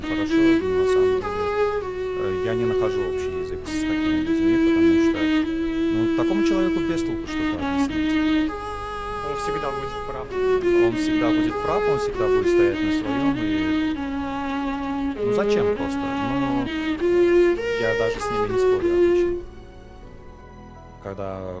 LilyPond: \new Staff \with { instrumentName = "viola" } { \time 4/4 \tempo 4 = 99 dis'8 e'8 fis'4 gis'4 fis'4~ | fis'2 dis'4 e'4~ | e'8 dis'8 e'2. | dis'8 cis'8 dis'4 gis'2~ |
gis'4 fis'8 f'8 dis'4 gis'4 | fis'8 f'8 dis'8 cis'8 dis'4 cis'4~ | cis'4 gis4 cis'4. dis'8 | f'4 ais'4 gis'8 fis'8 f'4 | }